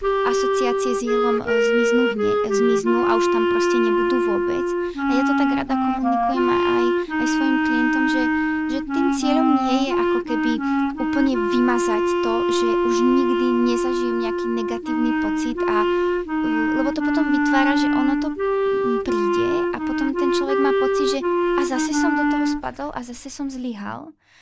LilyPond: \new Staff \with { instrumentName = "clarinet" } { \time 4/4 \tempo 4 = 85 g'4. gis'8 ais'4 gis'8 g'8 | f'2. cis'4 | c'8 ais8 f'4 dis'2~ | dis'8 cis'8 c'4 f'8 dis'8 cis'8 dis'8 |
f'1~ | f'4 dis'4 f'4 dis'4 | d'2 g'4 f'4 | dis'8 f'8 g'4 f'8. dis'16 d'4 | }